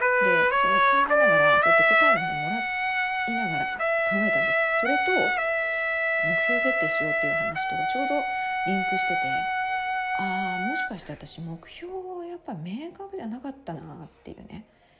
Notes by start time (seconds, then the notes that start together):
0.00 B4
0.51 C#5
1.09 D5
1.62 E5
2.16 F#5
3.79 E5
4.85 F#5
5.37 E5
7.55 F#5